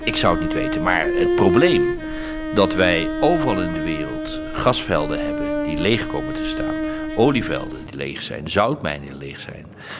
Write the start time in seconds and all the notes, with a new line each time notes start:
0.00 D#4
1.01 F4
1.97 D#4
4.94 D4
5.90 D#4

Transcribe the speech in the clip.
Ik zou het niet weten. Maar het probleem dat wij overal in de wereld gasvelden hebben die leeg komen te staan, olievelden die leeg zijn, zoutmijnen die leeg zijn.